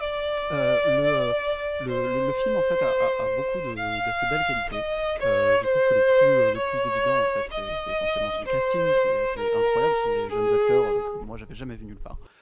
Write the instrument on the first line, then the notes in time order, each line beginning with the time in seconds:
violin
0.00 D5
1.88 C5
3.75 F5
4.71 D#5
5.20 C#5
5.63 C5
6.55 C#5
7.51 D#5
8.45 C5
9.36 A#4
10.29 G#4